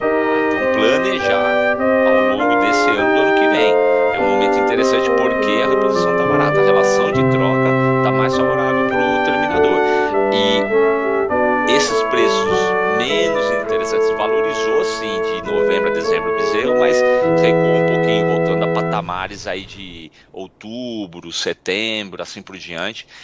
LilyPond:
<<
  \new Staff \with { instrumentName = "trumpet" } { \time 4/4 \tempo 4 = 101 dis''2 g''4 dis''4 | f''4 g''4 f''2 | dis''2 d''2 | e''2 d''4 g''4 |
fis''4 e''2 d''4 | cis''4 d''4 e''8 d''8 cis''4~ | cis''2 b'4 cis''4 | dis''4 e''2. | }
  \new Staff \with { instrumentName = "horn" } { \time 4/4 ais'4 c''4 d''4 c''4 | ais'8 gis'8 g'4 c''4 g'4~ | g'4 gis'2 g'4~ | g'1 |
fis'4 b'4 a'8 g'8 fis'8 gis'8 | a'2 b'4 a'4~ | a'2 b'4 a'8 gis'8 | fis'4 gis'2. | }
  \new Staff \with { instrumentName = "trombone" } { \time 4/4 g'1 | f'4 dis'2 d'4 | c'2. b4 | c'2. d'4~ |
d'2 cis'4 d'4 | e'4 fis'4 e'2~ | e'1 | b1 | }
  \new Staff \with { instrumentName = "tuba" } { \time 4/4 dis'4 c'4 b4 c'4 | d'4 dis'4 a4 b4 | c'8 ais8 gis8 g8 f8 d8 g4 | c2 c'4 b4 |
a4 g4 a4 b4 | a8 g8 fis4 gis4 a4~ | a2 gis4 a4 | b4 e2. | }
>>